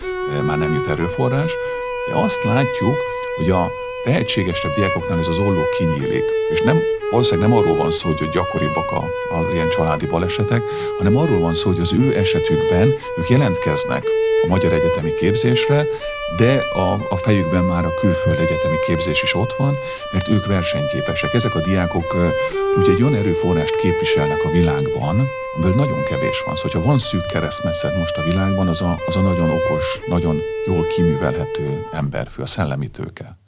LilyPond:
\new Staff \with { instrumentName = "violin" } { \time 4/4 \tempo 4 = 60 fis'4 b'2.~ | b'8 cis''8 b'4 a'4 gis'4 | cis''4 b'4 gis'2 | a'4 b'4 a'8 b'8 a'4 |
d''4 c''2. | d''2 c''8 g'8 a'4~ | a'4 c''2 d''4~ | d''4 c''4 a'2 | }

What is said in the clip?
e, már nem jut erőforrás. De azt látjuk, hogy a tehetségesebb diákoknál ez az olló kinyílik, és nem valószínűleg nem arról van szó, hogy gyakoribbak az ilyen családi balesetek, hanem arról van szó, hogy az ő esetükben ők jelentkeznek a magyar egyetemi képzésre, de a, a fejükben már a külföld egyetemi képzés is ott van, mert ők versenyképesek. Ezek a diákok ugye egy olyan erőforrást képviselnek a világban, amiből nagyon kevés van. Szóval, ha van szűk keresztmetszet most a világban, az a, az a nagyon okos, nagyon jól kiművelhető emberfő, a szellemi tőke.